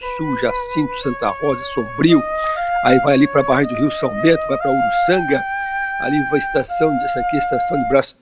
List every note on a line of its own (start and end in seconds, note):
0.01 1.02 B4
1.02 2.04 C#5
2.08 2.56 D#5
2.56 3.07 F5
3.09 3.60 C#5
3.60 4.59 D#5
4.59 5.10 F5
5.10 6.64 G5
6.68 7.96 F5